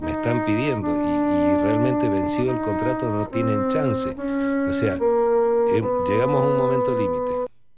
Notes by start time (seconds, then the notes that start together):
0.00 D#4
0.81 D4
2.45 D#4
3.31 C4
4.16 C#4
4.98 A#3
5.80 B3